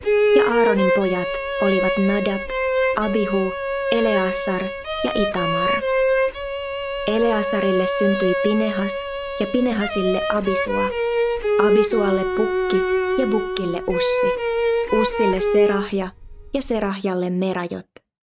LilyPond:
\new Staff \with { instrumentName = "violin" } { \time 4/4 \tempo 4 = 121 gis'4 ais'8 c''8 cis''2~ | cis''4 c''4 cis''2~ | cis''4.~ cis''16 dis''4 cis''4 c''16~ | c''8. cis''2.~ cis''16~ |
cis''2.~ cis''8. f''16 | dis''4 cis''8 b'8 ais'4 gis'4 | fis'1 | b'4 ais'4 b'8 ais'8 gis'4 | }